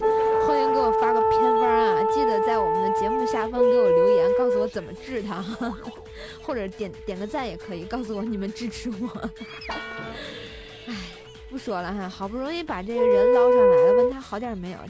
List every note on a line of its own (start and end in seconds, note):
0.01 3.53 A4
3.55 4.72 B4
4.72 12.95 A4
12.95 14.12 B4